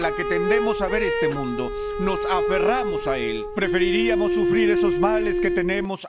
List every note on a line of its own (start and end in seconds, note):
0.00 0.88 G#4
0.88 1.33 A#4
1.33 3.59 G#4
3.62 5.85 F4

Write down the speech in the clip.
la que tendemos a ver este mundo. Nos aferramos a él. Preferiríamos sufrir esos males que tenemos